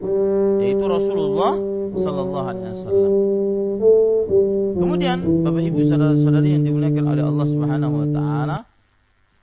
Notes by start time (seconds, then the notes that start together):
0.01 G3
1.93 F#3
2.87 G3
3.79 A3
4.29 G3
4.74 F3
5.23 E3
5.71 D3